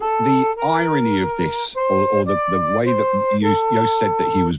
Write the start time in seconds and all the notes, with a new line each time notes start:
0.00 A4
0.55 A#4
1.74 C5
2.25 D5
2.84 C5
3.40 A4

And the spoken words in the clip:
the irony of this, or, or the, the way that Yoast said that he was